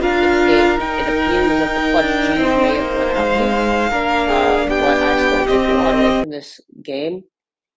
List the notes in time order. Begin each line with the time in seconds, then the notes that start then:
0.00 D4 F4 A#4 F5
0.78 D#4 G5
1.98 D4
2.36 C4 C5
2.76 A#3
3.13 G#3 F5
3.89 A#3 D4 A#4
4.28 G#4
4.68 B3 G4 G5
5.46 C4 D#5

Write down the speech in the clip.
it, it, it appears that the clutch gene may have run out here, uh, but I still took a lot away from this game